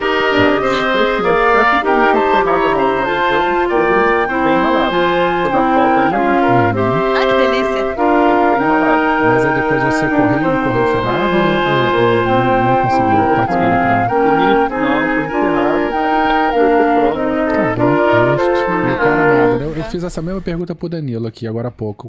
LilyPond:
<<
  \new Staff \with { instrumentName = "flute" } { \time 4/4 \tempo 4 = 98 dis''2 f''4 g''8 a''8 | ais''4 a''4 g''2 | gis''4 g''4 f''4 e''4~ | e''4 f''4 g''2~ |
g''2 gis''2 | g''2 f''4 g''4 | gis''2 g''4 f''4 | dis''4 d''4 c''4 ais'4 | }
  \new Staff \with { instrumentName = "oboe" } { \time 4/4 ais'4 c''4 d''4 ais'8 c''8 | cis''8 c''4. d''4 c''4~ | c''4. ais'8 gis'8 ais'8 c''4~ | c''4 ais'2.~ |
ais'4 c''2.~ | c''4. ais'8 gis'4 ais'4 | gis'4 ais'2.~ | ais'8 a'8 ais'4 a'4 f'4 | }
  \new Staff \with { instrumentName = "clarinet" } { \time 4/4 g'4. gis'4 ais'8 g'4~ | g'4 f'2 e'4 | f'4 e'4 f'4 g'4~ | g'4 f'4 dis'2~ |
dis'2 f'2~ | f'4 e'4 c'4 cis'4 | dis'4 f'4 dis'4 d'4 | dis'4 f'4. dis'8 d'4 | }
  \new Staff \with { instrumentName = "bassoon" } { \time 4/4 dis'8 d'8 c'4 ais4 dis'4 | e'4 f'4 ais4 c'4 | f4 c'4 cis'4 c'4~ | c'4 d'4 dis'4 dis4 |
dis'8 d'8 c'8 ais8 gis8 g8 gis8 ais8 | c'4 c4 f4 ais4 | c'4 d'4 dis'4 ais4 | c'4 d'8 dis'8 f'8 f8 ais4 | }
>>